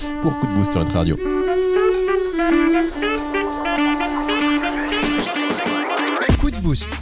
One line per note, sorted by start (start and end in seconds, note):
0.01 1.17 D4
1.17 2.32 F#4
2.32 2.90 E4
2.94 5.22 D4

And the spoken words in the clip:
pour Coup de Boost sur notre radio. Coup de boost.